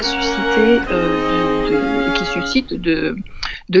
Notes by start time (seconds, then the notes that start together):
0.00 A#3 C#4 A#4 F#5
0.85 C4 D#4 G#4 D#5
1.68 C#4 F5